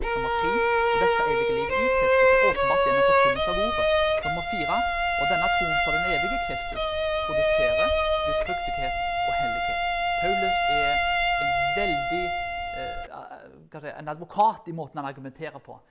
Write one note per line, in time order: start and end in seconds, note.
0.02 1.69 A#4
1.69 2.54 C5
2.55 3.35 C#5
3.35 4.20 D#5
4.22 6.75 F5
6.75 8.44 D#5
8.45 13.07 F5